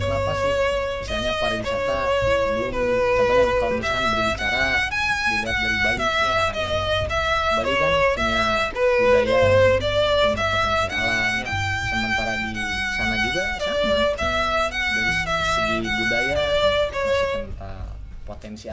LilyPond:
\new Staff \with { instrumentName = "violin" } { \time 4/4 \tempo 4 = 110 cis''2 dis''4 cis''4~ | cis''4 b'2 e''4 | fis''4 gis''4 fis''4 e''4 | dis''4 e''4 cis''4 e''4 |
b'4 c''4 d''4 e''4 | fis''4 g''2 fis''4~ | fis''4 d''4 e''4 fis''4 | e''4 fis''4 d''4 cis''4 | }